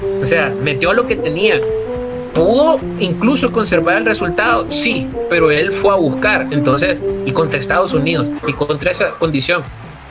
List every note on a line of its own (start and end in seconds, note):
0.00 0.92 G3
0.92 1.16 C4
1.17 1.39 B3
1.39 1.85 A3
1.85 2.32 B3
2.34 2.80 C4
2.80 3.71 F3
3.71 4.18 E4
4.18 4.41 F4
4.42 4.66 E4
4.67 4.88 D4
4.88 5.11 C4
5.13 5.35 A#3
5.35 5.58 A3
5.59 6.05 G3
6.05 6.51 C4
6.51 6.98 D4
7.00 7.89 G3
7.89 8.12 C4
8.13 8.36 D4